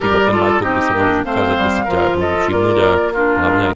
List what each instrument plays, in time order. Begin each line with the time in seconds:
0.00 bassoon G3, clarinet G4, oboe A#4, flute D5
0.30 clarinet F4, oboe A4
0.60 bassoon C4, clarinet D#4, oboe G4, flute D#5
0.92 bassoon A#3, clarinet D4
1.24 bassoon A3, clarinet C4, oboe C5, flute F5
1.56 bassoon G3
1.84 bassoon F3, clarinet F4, oboe A#4
2.18 oboe A4, flute D#5
2.50 bassoon A#3, oboe A#4, flute D5
3.13 clarinet D4, oboe F4, flute A#4
3.43 bassoon G#3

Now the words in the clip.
tých open micov, kde sa môžeš ukázať, kde si ťa môžu všimnúť a hlavne aj